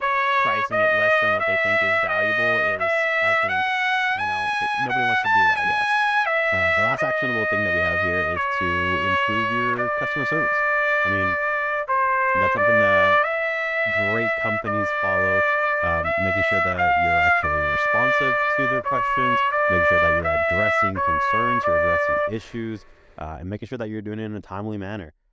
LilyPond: \new Staff \with { instrumentName = "trumpet" } { \time 4/4 \tempo 4 = 86 cis''4 dis''4 e''4 dis''4 | e''4 fis''4 gis''4 fis''8 a''8 | gis''4 e''4 dis''2 | cis''2 d''2~ |
d''4 c''4 d''4 e''4~ | e''4 d''2 e''4 | f''4 d''2 cis''4 | d''4 e''4 cis''4 d''4 | }